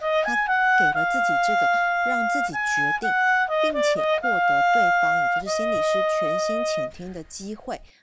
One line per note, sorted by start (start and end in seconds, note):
0.00 0.24 D#5
0.24 0.47 G#5
0.47 0.93 F#5
0.93 2.51 F5
2.51 3.00 G#5
3.01 3.48 F#5
3.48 3.72 D#5
3.73 3.95 D5
3.95 4.19 D#5
4.21 5.42 F5
5.45 6.90 D#5